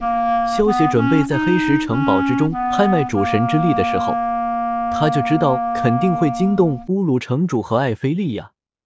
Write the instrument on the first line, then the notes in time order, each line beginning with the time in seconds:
clarinet
0.01 A#3
0.64 B3
0.95 C#4
1.28 D#4
1.88 C#4
2.49 B3
3.11 A#3